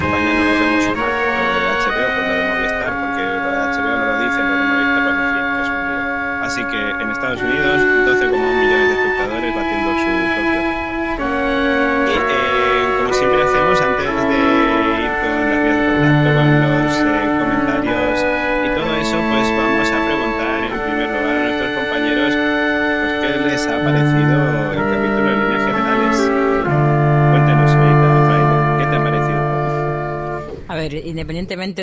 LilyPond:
<<
  \new Staff \with { instrumentName = "oboe" } { \time 4/4 \tempo 4 = 63 gis''4 fis''2 f''4~ | f''2.~ f''8. fis''16~ | fis''8. a''4 gis''2 fis''16~ | fis''8. e''4 d''4 e''4 fis''16~ |
fis''2~ fis''8. gis''4 a''16~ | a''4.~ a''16 fis''2~ fis''16~ | fis''2 e''2 | d''1 | }
  \new Staff \with { instrumentName = "trumpet" } { \time 4/4 c''4 cis''4 dis''4 cis''4~ | cis''2.~ cis''8. b'16~ | b'2.~ b'8. cis''16~ | cis''4.~ cis''16 b'4 a'4~ a'16~ |
a'2~ a'8. b'4 cis''16~ | cis''4.~ cis''16 a'2~ a'16~ | a'2 ais'4 a'8 g'8 | f'1 | }
  \new Staff \with { instrumentName = "cello" } { \time 4/4 dis'4 ais'4 gis'2~ | gis'2.~ gis'8. fis'16~ | fis'4.~ fis'16 e'2 cis'16~ | cis'8. fis'2 e'4 d'16~ |
d'2.~ d'8. e'16~ | e'4.~ e'16 d'2~ d'16~ | d'2. cis'4 | a1 | }
  \new Staff \with { instrumentName = "double bass" } { \time 4/4 gis4 ais4 c'4 cis'4~ | cis'2.~ cis'8. d'16~ | d'8. dis'4 e'2 ais16~ | ais4.~ ais16 b4 cis'4 d'16~ |
d'8. d4 d'8 cis'8 b4 a16~ | a4.~ a16 d'2~ d'16~ | d'4 d4 g4 a4 | d1 | }
>>